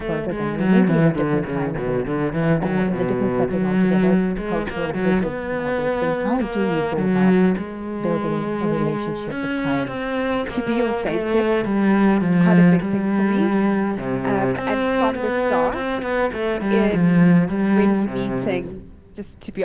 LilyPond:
\new Staff \with { instrumentName = "cello" } { \time 4/4 \tempo 4 = 103 a8 gis8 fis8 e8 d8 cis8 b,8 d8 | e8 fis8 b,4 fis4. gis8 | ais8 fis8 b2 ais4 | fis4 gis2. |
cis'4 c'4 ais4 a4 | g4 f4 g2 | c4 c'4 b4 c'8 b8 | a8 g8 f4 g4 c4 | }